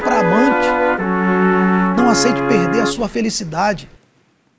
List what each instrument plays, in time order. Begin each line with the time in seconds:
0.00 cello B3, trombone D4, trumpet G#4 B4
0.49 trumpet F4
0.98 cello F#3, trombone C#4, trumpet F#4 A4
1.97 cello C#3, trumpet F4 G#4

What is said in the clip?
para amante. Não aceite perder a sua felicidade.